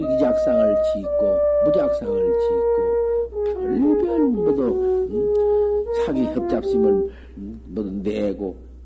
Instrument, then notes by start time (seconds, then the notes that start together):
horn
0.00 D#5
1.03 D5
2.03 A#4
3.32 G#4
3.55 F#4
3.81 G#4
4.07 A#4
4.33 G#4
4.59 F#4
5.09 G#4
5.85 A#4
6.12 D#4
6.36 F4
6.61 G4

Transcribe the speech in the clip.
이작상을 짓고 무작상을 짓고 별별 모두 음? 사기 협잡심을 음? 모두 내고